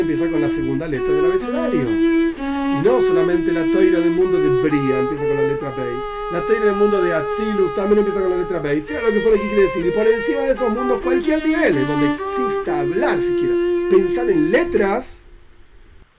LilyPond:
\new Staff \with { instrumentName = "viola" } { \time 4/4 \tempo 4 = 128 e'2 fis'4 b4 | e'4 cis'4 fis'4 e'4~ | e'4 fis'4 gis'4 a'4 | gis'1~ |
gis'2. ais'4 | c''4 ais'4. gis'8 g'8 f'8 | dis'4 d'4 g'4 f'4~ | f'1 | }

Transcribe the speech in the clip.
empieza con la segunda letra del abecedario. Y no solamente la toira del mundo de Bria empieza con la letra Beis, la toira del mundo de Atzilus también empieza con la letra Beis, sea lo que fuera que quiere decir. Y por encima de esos mundos, cualquier nivel en donde exista hablar siquiera, pensar en letras,